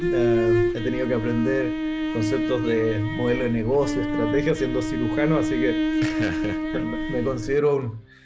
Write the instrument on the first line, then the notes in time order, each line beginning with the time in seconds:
viola
0.00 F4
0.75 D#4
3.78 D4
4.54 D#4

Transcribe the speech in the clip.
Eh, he tenido que aprender conceptos de modelo de negocio, estrategia, siendo cirujano, así que me considero un,